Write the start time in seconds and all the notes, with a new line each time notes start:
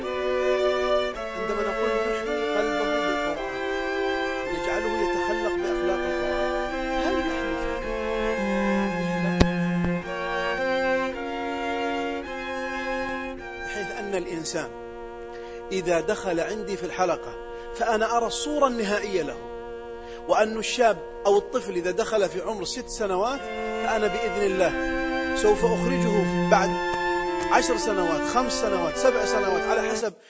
0.00 B3 F#4 B4 D5
0.58 D5
1.14 A3 A4 C#5 E5
2.25 D4 D5 F5
3.34 E4 G4 C5 G5
4.45 F4 A5
5.57 B3 D5 G5
6.68 C4 E4 C5
7.26 A#3
7.81 A3 F4 G#5
8.37 G3
8.91 F3
10.02 A#3 C#5 G5
10.57 C4 C5
11.12 C#4 A#4 F5
12.22 C4 C5 G#5
13.36 A#3 C#5 G5
14.20 A#5
23.33 C5 F5
23.40 A3
23.89 A#3
24.45 C4 E4 G5
25.56 F3 F4 A5
26.72 F4
27.26 E4
27.79 D4 D5
28.34 C4
28.91 B3 G4 G5
29.47 A3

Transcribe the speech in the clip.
عندما نقول نحيي قلبه بالقرآن نجعله يتخلق بأخلاق القرآن هل نحن فعلا في حلق بحيث أن الإنسان إذا دخل عندي في الحلقة فأنا أرى الصورة النهائية له وأن الشاب أو الطفل إذا دخل في عمر ست سنوات فأنا بإذن الله سوف أخرجه بعد عشر سنوات خمس سنوات سبع سنوات على حسب